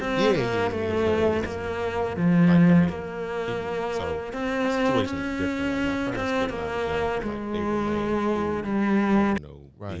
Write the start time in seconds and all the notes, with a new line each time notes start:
0.00 C4
0.35 A#3
0.71 A3
1.45 A#3
2.16 F3
2.88 A#3
4.32 C4
5.04 C#4
6.15 C4
6.49 A#3
7.23 G#3
8.64 G3